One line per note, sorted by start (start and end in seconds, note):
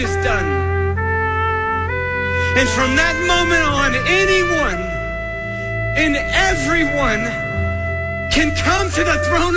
0.03 0.95 G4
0.95 1.87 A4
1.87 2.78 B4
2.78 3.72 C5
3.76 4.70 D5
4.70 8.92 E5
8.92 9.37 D5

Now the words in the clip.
is done. And from that moment on, anyone and everyone can come to the throne